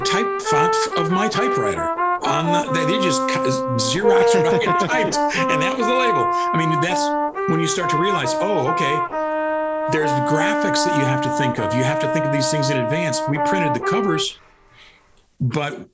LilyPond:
\new Staff \with { instrumentName = "trombone" } { \time 4/4 \tempo 4 = 135 g'4 a'4 g'8 fis'8 g'4 | e'8 f'8 e'8 d'8 c'2~ | c'4 ais4. f'8 dis'8 d'8 | c'4 f'2~ f'8 d'8~ |
d'8 g'4 f'4 dis'4 f'8~ | f'8 dis'2 d'4.~ | d'2 dis'2~ | dis'2 d'4 g'4 | }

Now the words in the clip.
type font of my typewriter on the they just xerox what i had typed and that was the label. I mean that's when you start to realize oh okay there's graphics that you have to think of. You have to think of these things in advance. We printed the covers but